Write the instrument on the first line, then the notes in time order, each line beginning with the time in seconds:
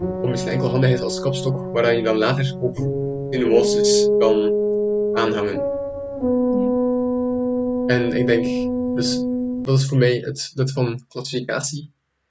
tuba
0.00 F#3
2.77 C#3
3.44 G#3
5.53 C#4
6.20 B3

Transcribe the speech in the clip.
of misschien enkel handig is als kapstok, waaraan je dan later ook de nuances kan aanhangen. Ja. En ik denk, dus dat is voor mij het nut van klassificatie.